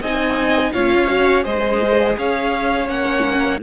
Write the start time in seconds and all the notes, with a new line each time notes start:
0.00 C4 D#4 D#5 G#5
0.72 C#4 F4 C#5 F5
1.07 F#4
1.43 G#3 G#4 C5 D#5
2.17 C#4 C#5 F5
2.87 A#3 C#4 F#5